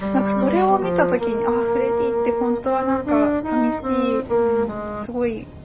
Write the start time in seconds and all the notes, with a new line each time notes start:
0.00 G3
0.81 F3
1.19 A#3
2.64 C4
3.05 D4
3.43 D#4
3.82 C4
4.29 A#3
4.67 G#3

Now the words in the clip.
なんかそれを見た時に、あ、フレディって本当はなんか寂しい、すごい、